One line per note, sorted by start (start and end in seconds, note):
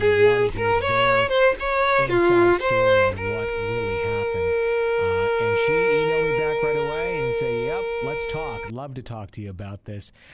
0.00 0.49 G#4
0.56 0.81 A#4
0.81 1.28 C#5
1.28 1.55 C5
1.59 2.09 C#5
2.09 2.59 F4
2.59 3.12 C5
3.17 8.69 A#4